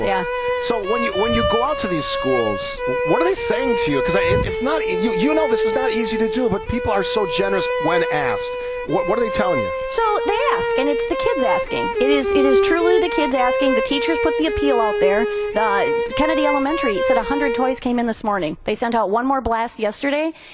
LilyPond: \new Staff \with { instrumentName = "violin" } { \time 4/4 \tempo 4 = 108 b'4. cis''8 d''4 cis''4~ | cis''4 b'4 ais'4 b'4 | a'1 | b'1 |
c''2 ais'2 | c''4 ais'8 gis'8 g'4 a'8 ais'8 | c''4 ais'4 gis'2 | ais'4 c''4 cis''8 c''8 ais'4 | }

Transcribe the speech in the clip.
incredible. Yeah. So when you when you go out to these schools, what are they saying to you? Because it, it's not you you know this is not easy to do, but people are so generous when asked. What what are they telling you? So they ask, and it's the kids asking. It is it is truly the kids asking. The teachers put the appeal out there. The Kennedy Elementary said 100 toys came in this morning. They sent out one more blast yesterday,